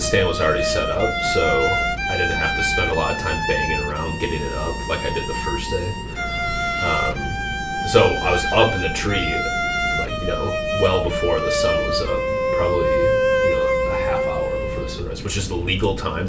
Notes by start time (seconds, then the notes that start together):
0.00 D#5
0.99 F5
1.97 G5
2.92 A5
3.95 A#5
6.15 F5
7.15 G5
9.08 F5
10.08 D#5
11.10 D5
12.04 C5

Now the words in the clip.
stand was already set up, so I didn't have to spend a lot of time banging around getting it up like I did the first day. Um, so I was up in the tree, like you know, well before the sun was up, probably you know a half hour before the sunrise, which is the legal time